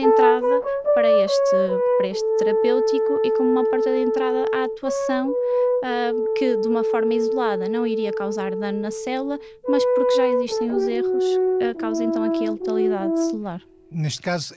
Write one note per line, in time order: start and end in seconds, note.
0.01 0.40 A4
0.40 0.61 B4
0.62 0.83 C#5
0.84 1.26 D5
1.26 1.67 C#5
1.67 2.09 B4
2.11 4.82 A4
4.82 5.24 C#5
5.24 5.86 B4
5.86 9.64 A4
9.64 10.47 B4
10.48 10.69 A4
10.71 10.90 G4
10.90 11.74 F#4
11.74 12.58 E4
12.60 12.99 F#4
12.99 13.41 E4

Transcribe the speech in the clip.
entrada para este, para este terapêutico e como uma porta de entrada à atuação uh, que de uma forma isolada não iria causar dano na célula, mas porque já existem os erros, uh, causa então aqui a letalidade celular. Neste caso,